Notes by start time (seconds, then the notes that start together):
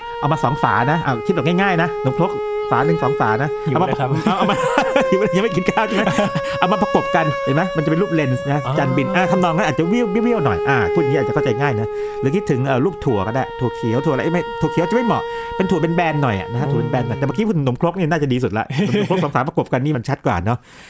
0.00 A#4
1.07 G#4
4.36 C5
5.44 C#5
8.73 C5
9.80 G#4
13.08 A#4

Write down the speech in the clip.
เอามาสองฝานะเอาคิดแบบง่ายๆนะขนมครกฝาหนึ่งสองฝานะหิวเอามาเลยครับเอาเอามาหิวเลยยังไม่กินข้าวใช่ไหมเอามาประกบกันเห็นไหมมันจะเป็นรูปเลนส์นะอ่าจันทร์บินอ่าทำนองนั้นอาจจะเบี้ยวเบี้ยวๆหน่อยอ่าพูดอย่างนี้อาจจะเข้าใจง่ายนะหรือคิดถึงเอ่อรูปถั่วก็ได้ถั่วเขียวถั่วอะไรไม่ถั่วเขียวจะไม่เหมาะเป็นถั่วเป็นแบนๆหน่อยอะนะฮะถั่วเป็นแบนๆหน่อยแต่เมื่อกี้พูดถึงขนมครกนี่น่าจะดีสุดละขนมครกสองฝาประกบกันนี่มันชัดกว่าเนาะ